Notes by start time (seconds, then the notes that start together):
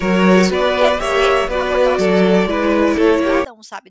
0.00 F#3 F#4 A#4 C#5
0.50 B3 B4 D5
0.98 A#3 G4 C#5 E5
1.48 B3 F#4 B4 D5
1.98 F#3 A4
2.45 G#3 E4 B4
2.95 A3 A4 C#5
3.19 A#3 G4